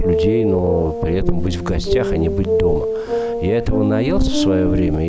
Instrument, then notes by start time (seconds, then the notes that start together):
tuba
0.00 A3
0.62 A#3
1.21 F3
1.84 G3
2.44 A3
3.07 A#3
3.70 C4
4.31 D4